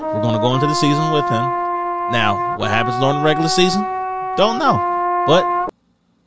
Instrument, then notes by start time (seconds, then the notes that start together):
trombone
0.00 D#4
0.52 F4
2.60 F#4
4.64 F4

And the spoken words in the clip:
We're going to go into the season with him. Now, what happens during the regular season? Don't know. But